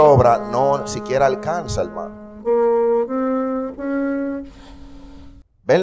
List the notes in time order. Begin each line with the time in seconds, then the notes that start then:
0.00 G#3
2.43 A#3
3.06 C4
3.76 C#4